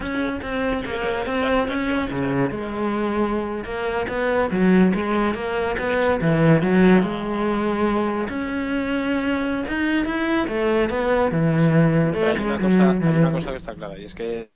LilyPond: \new Staff \with { instrumentName = "cello" } { \time 4/4 \tempo 4 = 143 cis'4 c'4 ais4 c'4 | cis'4 cis4 gis2~ | gis8. ais4 b4 fis4 gis16~ | gis8. ais4 b4 e4 fis16~ |
fis8. gis2. cis'16~ | cis'2. dis'4 | e'4 a4 b4 e4~ | e4 a8 gis8 fis4 e4 | }